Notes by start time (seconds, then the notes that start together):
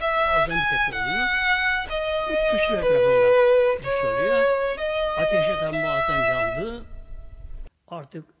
0.00 E5
0.49 G#5
0.91 F#5
1.89 D#5
2.81 B4
3.84 C#5
4.77 D#5
5.72 E5